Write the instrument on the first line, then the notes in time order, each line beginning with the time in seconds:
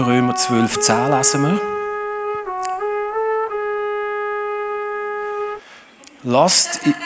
trombone
0.00 F#4
0.72 G#4
2.45 F#4
2.79 G#4
3.12 A4
3.49 G#4